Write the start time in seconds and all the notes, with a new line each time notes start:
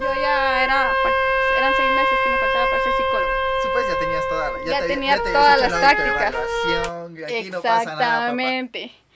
0.00 C5
5.16 A#4
5.73 G#4
6.33 A#4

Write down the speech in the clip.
Yo ya era, eran seis meses que me faltaba para ser psicólogo. Sí, pues ya tenías toda la, Ya te, tenía ya te todas las la tácticas. aquí no pasa nada, papá.